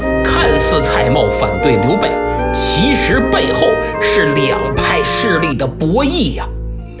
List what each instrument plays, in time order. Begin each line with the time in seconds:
0.00 tuba C4, trombone D#4, horn G4, trumpet D#5
0.41 tuba A#3
0.77 tuba G#3, horn C5, trumpet F5
1.58 tuba A#3, trombone D4, horn A#4
1.98 horn G#4
2.36 tuba B3, horn G4, trumpet G5
3.16 tuba C4, trombone D#4, trumpet D#5
3.57 tuba A#3
3.94 tuba G#3, horn G#4, trumpet C5
4.33 tuba G3
4.73 tuba F3, trombone F4, trumpet D5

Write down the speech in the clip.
看似蔡瑁反对刘备，其实背后是两派势力的博弈呀。